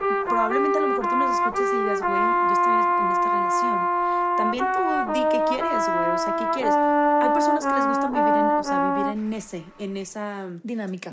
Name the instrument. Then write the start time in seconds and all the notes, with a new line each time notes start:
trombone
0.00 G4
0.26 F4
0.50 G4
1.01 F4
1.54 G4
2.02 F4
4.59 F#4
5.07 D#4
5.59 E4
6.61 D4
7.61 C#4
8.14 D4
8.64 C#4